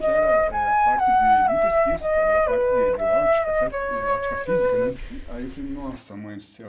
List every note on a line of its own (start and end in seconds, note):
0.00 0.50 D#5
0.51 0.98 G#5
0.98 1.48 F#5
1.48 1.97 E5
2.01 2.47 D#5
2.47 2.96 B4
2.97 3.44 E5
3.44 3.69 D#5
3.71 4.45 C#5
4.46 4.95 B4